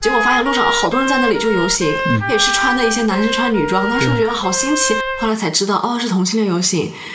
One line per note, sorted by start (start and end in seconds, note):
0.02 0.44 G#4
0.44 0.88 A#4
0.91 1.33 C5
1.33 1.77 A#4
1.79 2.19 C5
2.19 3.07 G4
3.11 3.53 C5
3.53 4.41 A#4
4.42 5.29 C5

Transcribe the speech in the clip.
结果发现路上好多人在那里就游行，也是穿的一些男生穿女装。当时我觉得好新奇，后来才知道哦是同性恋游行。